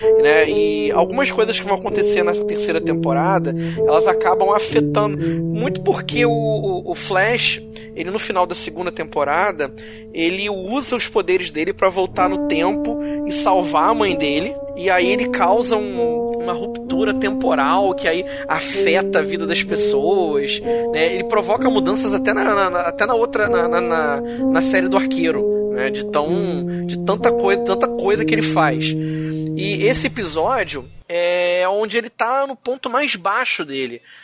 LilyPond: \new Staff \with { instrumentName = "tuba" } { \time 4/4 \tempo 4 = 64 a8 gis8 fis4 gis4 e4 | a4 d8 e8 fis8 d8 a4~ | a1~ | a4 d'2 cis'4 |
b4 ais4 c'4 cis'4 | g4 gis4 ais4 c'4 | cis'4 ais4 c'4 gis4 | f4 ais4 dis2 | }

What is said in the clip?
né? E algumas coisas que vão acontecer nessa terceira temporada, elas acabam afetando, muito porque o, o, o Flash, ele no final da segunda temporada, ele usa os poderes dele para voltar no tempo e salvar a mãe dele, e aí ele causa um, uma ruptura temporal que aí afeta a vida das pessoas, né? Ele provoca mudanças até na, na até na outra, na, na, na, série do Arqueiro, né? De tão, de tanta coisa, tanta coisa que ele faz. E esse episódio é onde ele tá no ponto mais baixo dele,